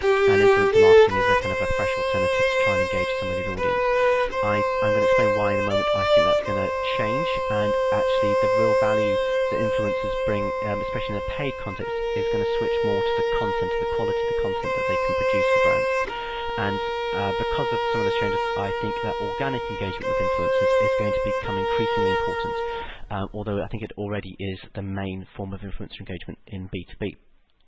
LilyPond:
\new Staff \with { instrumentName = "violin" } { \time 4/4 \tempo 4 = 84 g'4 a'8 b'8 c''2~ | c''4 b'4 c''2 | d''4 c''2.~ | c''1~ |
c''8 ais'2.~ ais'8~ | ais'8 c''2 ais'4.~ | ais'1 | c''2 ais'2 | }